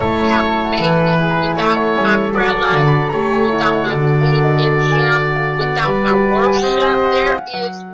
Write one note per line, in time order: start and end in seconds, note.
0.00 0.78 A3
0.00 2.32 E4
0.00 1.17 A4
0.00 0.77 C#5
0.78 1.56 E3
0.78 1.55 B4
1.19 1.54 G#4
1.54 1.96 A3
1.54 5.82 A4
1.54 2.33 C#5
1.96 2.35 G3
2.32 2.72 F#3
2.32 3.10 F#4
2.32 3.11 D5
2.72 3.11 D3
3.11 3.91 A3
3.11 3.48 G4
3.11 3.88 C#5
3.48 3.87 E4
3.87 5.85 D3
3.87 5.82 F#4
3.87 6.61 D5
5.82 6.61 G3
5.82 7.39 G4
5.82 6.60 B4
6.61 7.39 C4
6.61 7.39 C5
6.61 7.39 D#5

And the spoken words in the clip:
have made it without my prayer life, without my belief in Him, without my worship. There is